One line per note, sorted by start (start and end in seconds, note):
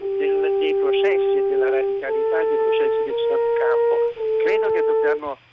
0.00 2.06 G4
2.06 3.08 A4
3.08 4.12 A#4
4.16 5.19 A4